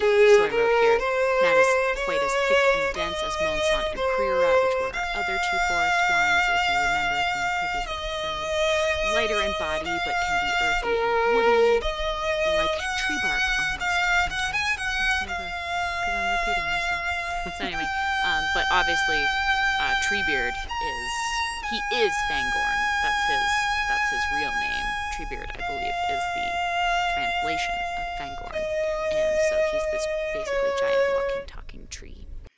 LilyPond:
\new Staff \with { instrumentName = "violin" } { \time 4/4 \tempo 4 = 61 gis'8 ais'8 c''4 cis''4 dis''4 | c''4 f''2. | dis''2 f''4 ais'4 | dis''4 fis''4 f''8 fis''16 gis''16 fis''8 f''8~ |
f''2 g''2~ | g''4 ais''4 gis''2~ | gis''2 f''2~ | f''4 dis''2 cis''4 | }